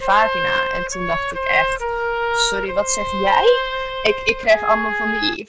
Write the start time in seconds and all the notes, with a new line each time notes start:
0.00 C5
0.91 C#5
1.34 C5
1.80 A#4
2.67 C5
4.48 G#4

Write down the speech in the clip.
vagina? En toen dacht ik echt sorry, wat zeg jij? Ik, ik kreeg allemaal van die,